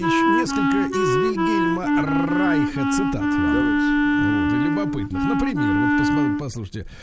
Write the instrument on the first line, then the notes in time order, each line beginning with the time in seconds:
clarinet
0.00 E4
0.46 C#4
0.89 F#4
1.33 E4
1.83 D4
2.04 C#4
2.26 D4
2.71 C#4
3.16 D4
5.09 C#4
5.52 D4